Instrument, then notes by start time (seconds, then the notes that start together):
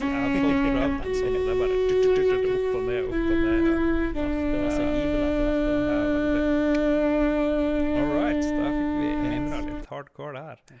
viola
0.00 C#4
1.03 F#4
3.10 E4
4.13 D4